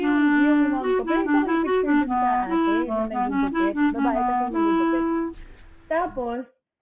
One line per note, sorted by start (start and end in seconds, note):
0.00 0.80 D4
0.80 1.01 F#4
1.04 1.24 E4
1.24 1.44 D4
1.45 1.64 E4
1.64 1.84 F#4
1.84 2.04 D4
2.06 2.46 B3
2.46 2.85 E4
2.85 3.06 A3
3.11 3.28 B3
3.28 3.49 C#4
3.51 3.71 E4
3.72 3.92 D4
3.92 4.10 C#4
4.10 4.50 B3
4.50 5.32 E4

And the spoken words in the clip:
yung, yung mom ko. Pinakita ko yung picture dun sa ate na nagugupit. Babae kasi nagugupit. Tapos,